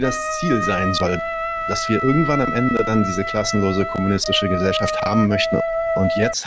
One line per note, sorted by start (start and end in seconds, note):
0.01 1.04 D#5
1.04 4.20 E5
4.22 5.28 D#5
5.29 6.33 E5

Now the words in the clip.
das Ziel sein soll, dass wir irgendwann am Ende dann diese klassenlose kommunistische Gesellschaft haben möchten und jetzt